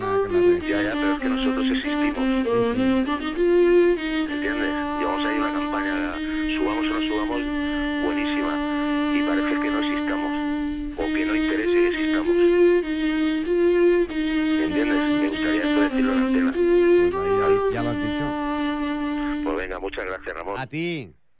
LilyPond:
\new Staff \with { instrumentName = "viola" } { \time 4/4 \tempo 4 = 98 g'8 f'8 dis'8 d'8 c'4 d'8 c'8 | ais8 c'8 d'16 dis'16 f'4 dis'8 d'4~ | d'2 dis'2 | d'1~ |
d'2 dis'4 f'8 dis'8 | f'4 dis'4 f'4 dis'4 | d'4 dis'8 d'8 c'4 f'4 | g'4 d'2. | }